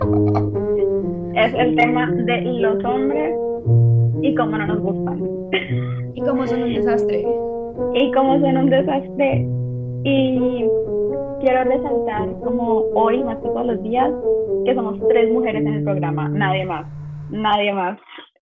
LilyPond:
\new Staff \with { instrumentName = "tuba" } { \time 4/4 \tempo 4 = 116 gis,4 gis8 g8 f4 dis4 | f4 g8 gis8 ais4 ais,4 | dis4 f4 fis4 b,4 | b8 ais8 gis4 ais4 b4 |
e4 fis4 b,2 | b8 a8 gis8 cis'4 b8 ais8 fis8 | b8 a8 gis8 cis'8 ais8 fis8 b8 a8 | g4 a4 d2 | }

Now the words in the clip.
es el tema de los hombres y cómo no nos gustan. y cómo son un desastre. Y cómo son un desastre y quiero resaltar como hoy, más que todos los días, que somos tres mujeres en el programa, nadie más, nadie más.